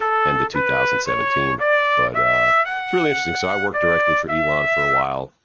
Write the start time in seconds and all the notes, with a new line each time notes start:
0.00 A4
0.54 B4
1.05 C#5
1.59 D5
2.14 E5
2.65 F#5
3.72 D5
4.28 E5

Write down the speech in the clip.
end of 2017. But uh, it's really interesting. So I worked directly for Elon for a while.